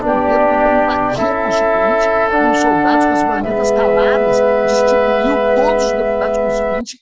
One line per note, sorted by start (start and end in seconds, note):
0.00 1.16 B3
0.00 1.13 D4
0.00 1.17 G4
0.00 1.16 D5
1.16 2.29 C#4
1.16 2.30 E4
1.16 3.44 A4
1.16 2.29 E5
2.29 3.43 D4
2.29 3.42 F#5
3.42 6.81 G#3
3.42 6.81 B3
3.42 6.81 B4
3.42 6.81 E5